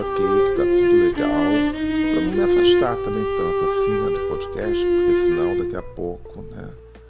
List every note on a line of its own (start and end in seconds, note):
0.00 0.55 G4
0.55 1.13 F4
1.15 1.73 D4
1.74 2.31 D#4
2.33 2.86 F4
2.86 4.59 G4
4.62 5.77 F4